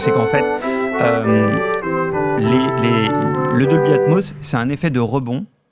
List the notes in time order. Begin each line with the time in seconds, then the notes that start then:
0.00 A3 C4 A4 F#5
0.31 B3 D4
0.60 C4 E4 G4 E5
0.91 F#4 A4
1.22 G3 G4 B4 D5
1.54 F#3 A4
1.81 E3 C4 G4 C5
2.11 D3 D4 B4
2.42 C3 E4 A4
3.03 D3 D4 F#4
3.31 C4
3.61 G3 B3 G4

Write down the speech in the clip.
C'est qu'en fait, euh, les, les- le Dolby Atmos, c'est un effet de rebond